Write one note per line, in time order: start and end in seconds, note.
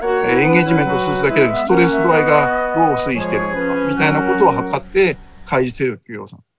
0.00 0.40 A#3
0.00 0.24 F#4
0.00 0.40 C#5
0.00 1.25 F#5
0.24 0.45 E4
0.40 0.61 B3
0.40 0.62 D4
0.40 1.65 B4
0.62 0.84 C#4
0.62 0.83 E4
0.84 1.25 F#3
0.84 1.26 F#4
1.26 1.68 G#3
1.26 1.47 E4
1.26 1.68 E5
1.48 1.66 B3
1.66 2.09 A#3
1.66 2.08 C#4
1.66 3.14 F#4
1.66 1.89 F#5
1.91 2.08 E5
2.08 3.12 B3
2.08 3.14 B3
2.08 3.13 D#5
3.13 3.97 F3
3.13 3.54 G#3
3.13 3.95 G#4
3.13 3.54 C#5
3.54 4.79 C#4
3.54 3.95 B4
3.95 4.80 F#3
3.95 4.78 F#4
3.95 4.82 A#4